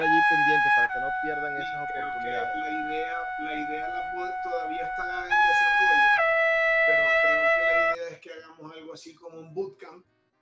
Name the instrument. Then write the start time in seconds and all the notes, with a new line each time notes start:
trumpet
0.00 G#5
0.88 F#5
5.29 G#5
6.18 E5